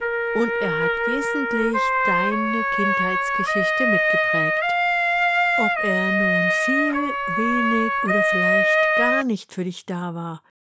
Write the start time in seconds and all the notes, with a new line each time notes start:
0.00 A#4
1.73 C5
2.31 C#5
3.46 D#5
4.62 F5
5.76 D#5
6.93 C#5
8.06 D#5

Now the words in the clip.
und er hat wesentlich deine Kindheitsgeschichte mitgeprägt. Ob er nun viel, wenig oder vielleicht gar nicht für dich da war,